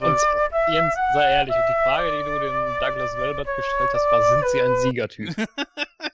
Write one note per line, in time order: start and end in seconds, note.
0.00 0.50 D5
0.51 0.95 E5
0.95 1.44 F#5
1.48 1.96 E5
1.96 3.44 D5
3.45 3.93 C#5
3.93 4.42 D5
4.42 4.91 B4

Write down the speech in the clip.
weil. Und, äh, Jens, sei ehrlich, und die Frage, die du dem Douglas Welbert gestellt hast, war, sind sie ein Siegertyp?